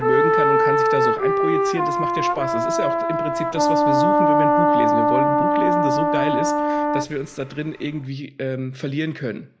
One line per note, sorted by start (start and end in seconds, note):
0.00 1.18 A4
1.19 1.77 G4
1.77 2.36 F4
2.37 3.54 E4
3.54 7.07 D4